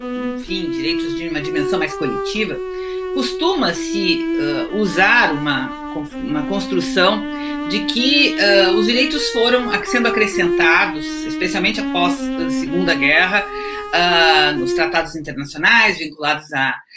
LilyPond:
\new Staff \with { instrumentName = "viola" } { \time 4/4 \tempo 4 = 128 b4 e'2 fis'4 | g'4 fis'2. | e'2 d'2~ | d'4 c'2 d'4~ |
d'4 dis'4 f'4 dis'8 ais'8~ | ais'8 gis'8 g'4 f'4 dis'4~ | dis'4 cis'4 c'4 cis'4 | gis'2 fis'4 f'4 | }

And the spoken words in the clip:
enfim, direitos de uma dimensão mais coletiva, costuma-se uh, usar uma, uma construção de que uh, os direitos foram sendo acrescentados, especialmente após a Segunda Guerra, uh, nos tratados internacionais vinculados a,